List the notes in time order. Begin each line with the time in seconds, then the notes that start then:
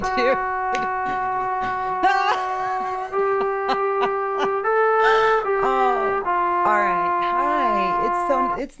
0.01 F#4
3.12 G4
4.64 A4
5.44 G4
6.24 F4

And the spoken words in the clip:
too. Can we do a fun one? oh, all right. Hi. It's so it's